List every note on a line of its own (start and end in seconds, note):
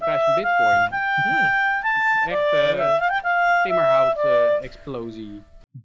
0.00 0.42 E5
0.42 0.89 F5
0.90 1.82 G5
1.82 2.29 A5
2.30 2.76 D5
2.77 3.00 E5
3.00 3.09 F5
3.09 3.21 G5
3.23 3.68 F5
3.68 4.15 E5
4.15 4.62 D5